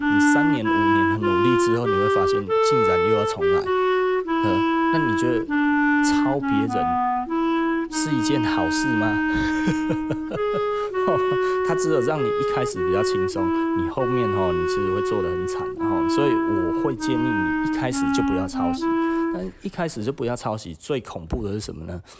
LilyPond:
\new Staff \with { instrumentName = "clarinet" } { \time 4/4 \tempo 4 = 99 d'4 e'4 f'4 g'4 | a'4. g'8 fis'4 e'4~ | e'4 d'4. cis'8 b4 | e'4 dis'2.~ |
dis'4 gis'4 fis'2 | gis'4 fis'4 e'4 fis'4~ | fis'2 e'2 | dis'4. cis'4 c'8 e'4 | }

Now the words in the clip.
你三年五年的努力之后，你会发现竟然又要重来。呃，那你觉得抄别人？是一件好事吗？他只有让你一开始比较轻松，你后面哦，你其实会做得很惨，然后，所以我会建议你一开始就不要抄袭。但一开始就不要抄袭，最恐怖的是什么呢？